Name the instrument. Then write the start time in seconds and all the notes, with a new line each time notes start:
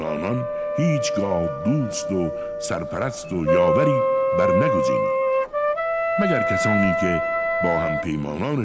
saxophone
0.00 D5
3.45 C5
5.51 D5
5.74 E5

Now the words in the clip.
آنان هیچگاه دوست و سرپرست و یاوری بر نگذینید مگر کسانی که با هم پیمانان